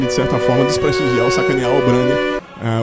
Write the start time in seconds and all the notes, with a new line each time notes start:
0.00 B3 F#4 B4 D5
0.77 A#3 C#5 F#5
1.61 B3 B4 D5
2.00 D4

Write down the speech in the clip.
de certa forma, desprestigiar ou sacanear a Albânia. Ah,